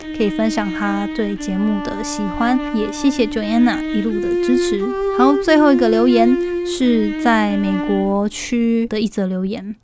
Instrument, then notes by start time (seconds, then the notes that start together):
viola
0.00 D#4
1.37 D4
3.41 D#4
4.10 F4
4.79 G4
5.44 F4
6.81 D#4
7.47 D4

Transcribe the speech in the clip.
可以分享他对节目的喜欢，也谢谢 Joanna。一路的支持。好，最后一个留言是在美国区的一则留言。